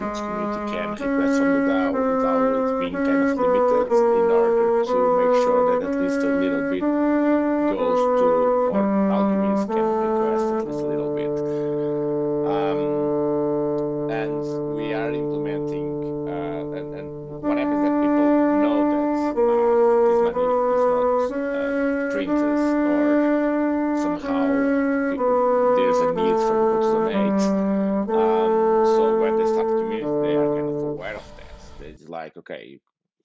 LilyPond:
\new Staff \with { instrumentName = "bassoon" } { \time 4/4 \tempo 4 = 62 gis4 cis'4 c'4 cis'8 b8 | ais4 b4 cis'4 d'4 | b4 g4 a4 d4~ | d1~ |
d2 d'2 | ais4 b4 cis'4 d'4~ | d'4 cis'4 b4 a4 | g4 a2 d4 | }